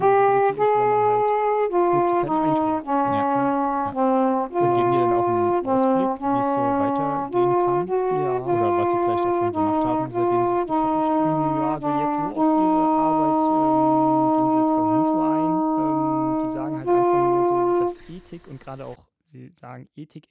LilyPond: \new Staff \with { instrumentName = "saxophone" } { \time 4/4 \tempo 4 = 107 g'4 gis'2 f'4 | dis'4 cis'2 c'4 | f'2 c'4 cis'4~ | cis'4 f'4 fis'4 f'4~ |
f'4 dis'4 f'4 dis'4~ | dis'4 d'4 dis'2~ | dis'1~ | dis'2 f'2 | }